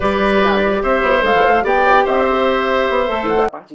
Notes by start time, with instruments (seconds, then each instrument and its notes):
0.00 bassoon G3, clarinet G4, oboe B4, flute D5
0.82 bassoon C4, oboe C5, flute E5
1.02 bassoon B3
1.22 bassoon G#3, clarinet A4, flute F5
1.34 bassoon E3
1.47 bassoon A3
1.63 bassoon B3, clarinet G4, oboe D5, flute G5
2.04 bassoon C4, oboe C5, flute E5
2.89 bassoon B3
3.06 bassoon A3, clarinet A4
3.28 flute F#5